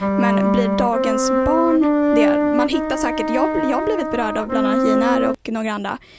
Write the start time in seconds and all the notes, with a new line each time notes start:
0.00 G3
0.91 C4
1.79 D4
2.71 D#4
4.47 C4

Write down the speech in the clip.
Men blir dagens barn det? Man hittar säkert, jag, jag har blivit berörd av bland annat Eyre och några andra.